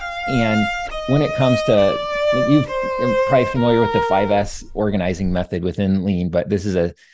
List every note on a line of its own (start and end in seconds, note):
0.00 0.88 F5
0.90 1.76 D#5
1.76 2.65 D5
2.67 3.55 C5
3.55 4.43 A#4